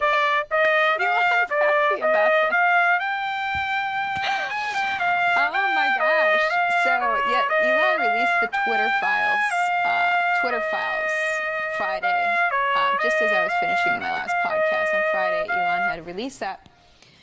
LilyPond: \new Staff \with { instrumentName = "trumpet" } { \time 4/4 \tempo 4 = 120 d''4 dis''4 f''4 d''4 | dis''4 f''4 g''2~ | g''4 gis''8 g''8 f''4 g''4 | dis''4 f''4 cis''4 dis''4 |
f''4 g''4 gis''4 f''4~ | f''4 dis''2. | f''4 cis''4 dis''4 f''4 | fis''8 f''8 dis''2 f''4 | }